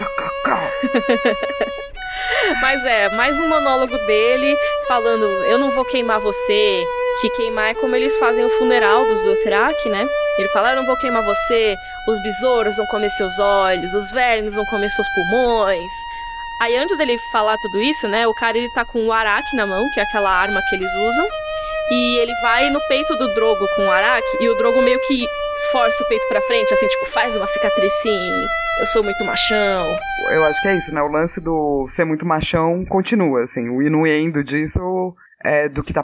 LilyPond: \new Staff \with { instrumentName = "violin" } { \time 4/4 \tempo 4 = 62 cis''2 fis''4 e''4 | d''4 cis''4 b'2 | a'2 d''4 e''4 | fis''2. g''4 |
ais''1 | gis''4 g''8 f''8 dis''4 f''8 dis''8 | d''4 c''4 d''4 c''4 | d''4 e''4 f''8. dis''16 g''4 | }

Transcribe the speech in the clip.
Mas é, mais um monólogo dele falando: eu não vou queimar você. Que queimar é como eles fazem o funeral dos Dothraki, né? Ele fala: Eu não vou queimar você, os besouros vão comer seus olhos, os vermes vão comer seus pulmões. Aí, antes dele falar tudo isso, né, o cara ele tá com o Arak na mão, que é aquela arma que eles usam, e ele vai no peito do Drogo com o Arak, e o Drogo meio que força o peito pra frente, assim, tipo, faz uma cicatriz sim, eu sou muito machão. Eu acho que é isso, né? O lance do ser muito machão continua, assim, o inuendo disso é do que tá